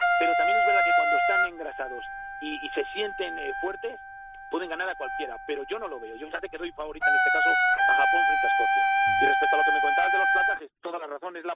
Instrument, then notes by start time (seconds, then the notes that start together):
trumpet
0.00 F5
1.49 G5
7.01 F#5
7.77 G5